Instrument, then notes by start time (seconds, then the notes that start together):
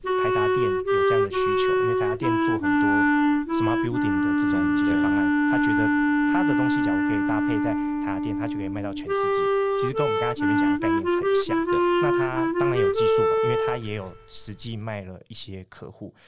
clarinet
0.03 F#4
0.84 G4
1.30 F#4
2.20 E4
2.59 D4
3.45 E4
3.89 D4
9.06 G4
9.93 A4
10.36 D4
10.79 E4
11.02 F4
11.21 G4
11.46 E4
11.65 F4
12.32 E4
12.52 F4
12.73 G4
12.94 A4